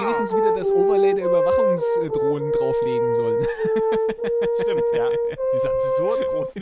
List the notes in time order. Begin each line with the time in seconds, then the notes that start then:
0.00 A#4
0.30 A4
0.61 G4
1.20 C5
1.77 A#4
2.08 A4
2.38 A#4
3.56 A4
4.18 A#4
5.36 C5